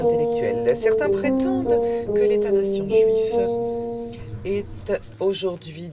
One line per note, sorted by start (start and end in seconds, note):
0.00 0.81 A#3
0.81 1.02 A3
1.03 1.22 G3
1.22 1.64 C4
1.65 2.06 A#3
2.07 2.47 G#3
2.47 2.89 G3
2.89 3.30 A3
3.30 4.13 A#3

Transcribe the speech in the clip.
intellectuelle. Certains prétendent que l'État-nation juif est aujourd'hui